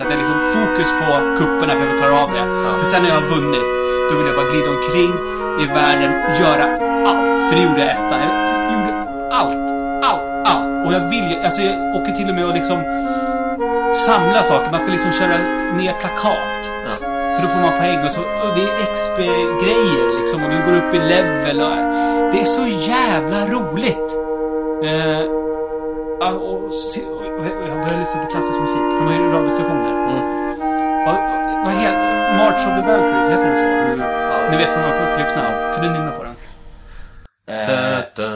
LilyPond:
<<
  \new Staff \with { instrumentName = "flute" } { \time 4/4 \tempo 4 = 53 b'4 cis''2 dis''4~ | dis''4 f''4. fis''4. | f''1 | fis''4 gis''2 f''4 |
dis''4 cis''4 dis''4 f''4 | g''1~ | g''8 gis''8 ais''4 gis''4 g''4 | f''2 dis''2 | }
  \new Staff \with { instrumentName = "oboe" } { \time 4/4 fis'4. gis'8 ais'4 b'4~ | b'8. ais'16 gis'4 ais'4 c''4 | gis'1 | ais'4 gis'4 c''4 cis''4 |
c''4 ais'4 g'8 a'8 ais'4~ | ais'1~ | ais'1 | c''4 ais'8 gis'8 g'2 | }
  \new Staff \with { instrumentName = "clarinet" } { \time 4/4 dis'4 cis'4 fis'2~ | fis'4 f'8 dis'8 cis'4 dis'4 | cis'1~ | cis'4 dis'4 gis'2~ |
gis'4 f'4 dis'4 d'4 | dis'1~ | dis'4 f'2 dis'4~ | dis'8 d'16 c'16 d'4 ais2 | }
  \new Staff \with { instrumentName = "bassoon" } { \time 4/4 b4 ais4 fis4 b4~ | b8 gis8 cis'8 b8 ais4 gis4 | cis2. cis'8 c'8 | ais4 c'4 gis4 cis'4 |
gis4 ais4 c'4 ais4 | dis'4 dis2. | dis'4 d'2 dis'4 | gis4 ais4 dis2 | }
>>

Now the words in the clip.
Att jag liksom fokus på kupperna för jag vill klara av det. Ja. För sen när jag har vunnit, då vill jag bara glida omkring i världen, göra allt. För det gjorde jag ettan. Jag gjorde allt. Allt, allt. Och jag vill ju, alltså jag åker till och med och liksom samla saker. Man ska liksom köra ner plakat. Ja. För då får man poäng och, så, och det är XP-grejer liksom och du går upp i level och... Det är så jävla roligt! Eh, ja, och, och, och jag börjar lyssna på klassisk musik, de har ju radiostationer. Mm. Och, vad heter... March of the Valkyries, heter den så? Mm. ja. Ni vet på Clips Now? Kan du nynna på den?